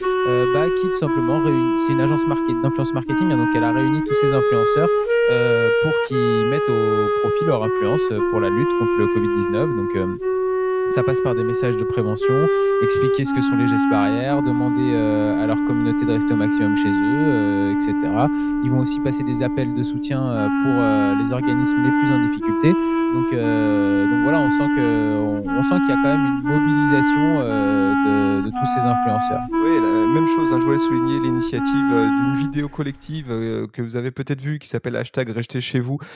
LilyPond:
\new Staff \with { instrumentName = "clarinet" } { \time 4/4 \tempo 4 = 59 fis'4 e'2 dis'4 | gis'4 ais'4 gis'4. fis'8 | f'2 fis'2 | g'4 cis'4 d'2~ |
d'1 | cis'4 d'4 e'4 d'4~ | d'4 cis'4 d'4 cis'4 | b4 e'2 cis'4 | }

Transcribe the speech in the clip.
bah, qui tout simplement c'est une agence d'influence marketing, hein, donc elle a réuni tous ces influenceurs pour qu'ils mettent au profit leur influence pour la lutte contre le Covid-19. Donc ça passe par des messages de prévention, expliquer ce que sont les gestes barrières, demander euh, à leur communauté de rester au maximum chez eux, euh, etc. Ils vont aussi passer des appels de soutien euh, pour les organismes les plus en difficulté. Donc, donc voilà, on sent sent qu'il y a quand même une mobilisation de, tous ces influenceurs. Oui, la même chose. Hein, je voulais souligner l'initiative d'une vidéo collective que vous avez peut-être vue qui s'appelle hashtag Restez chez vous.